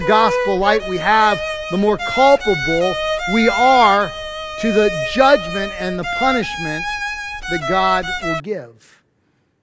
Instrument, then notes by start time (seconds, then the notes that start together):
violin
0.00 B4
0.63 C#5
0.79 D#5
1.98 F5
2.40 F#5
2.80 D#5
3.18 F5
4.01 D#5
6.03 F5
6.41 G#5
7.42 F#5
7.61 E5
8.02 F#5
8.21 E5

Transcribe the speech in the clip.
gospel light we have, the more culpable we are to the judgment and the punishment that God will give.